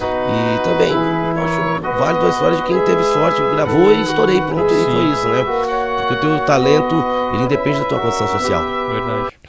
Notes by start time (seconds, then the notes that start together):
0.00 B3 D#4 F#4 B4
0.89 E3 E4 G#4
1.34 A#4 C#5
1.82 B3 F#4 B4 D#5
2.71 G#3 G#4 E5
3.63 D#3 A4 F#5
4.07 F#4
4.56 G#3 G#4 E5
5.46 A#3 F#4
5.67 C#5 F#5
6.60 B3 B4 D#5
7.47 C#4 E4 E5
7.94 F#4 A#4
8.38 B3 G4 B4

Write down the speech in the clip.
E também acho válido a história de quem teve sorte, gravou e estourei, pronto, e Sim. foi isso, né? Porque o teu talento, ele independe da tua condição social. Verdade.